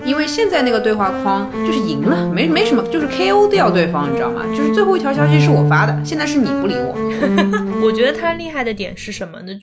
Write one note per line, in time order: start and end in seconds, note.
0.00 0.50 D4
0.50 1.00 B3
1.02 1.52 C4
1.52 2.03 A3
2.03 2.51 F3
2.51 3.02 A#3
3.04 3.54 C4
3.54 4.03 F3
4.03 4.40 A#3
4.40 5.16 A3
5.16 6.17 D3
6.17 6.42 D4
6.42 6.67 C#4
6.67 6.93 B3
6.93 7.18 A3
7.20 7.71 G3
7.71 8.21 A3